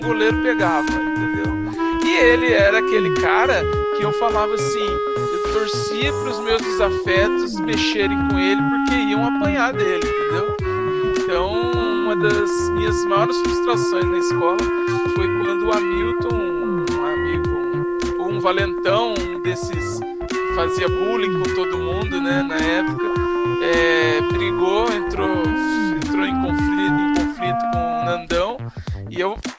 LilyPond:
\new Staff \with { instrumentName = "clarinet" } { \time 4/4 \tempo 4 = 68 dis'2 e'4 fis'4 | gis'2.~ gis'8 fis'8 | f'8 dis'8 cis'2 gis'4 | fis'4 f'2.~ |
f'1~ | f'2. fis'4~ | fis'4 cis'8 dis'8 f'2~ | f'8 dis'4 d'16 c'16 d'4 ais4 | }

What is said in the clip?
goleiro pegava, entendeu? E ele era aquele cara que eu falava assim, eu torcia para os meus desafetos mexerem com ele porque iam apanhar dele, entendeu? Então, uma das minhas maiores frustrações na escola foi quando o Hamilton, um amigo, um, um valentão, um desses que fazia bullying com todo mundo, né, na época, é, brigou, entrou, entrou em, conflito, em conflito com o Nandão, e eu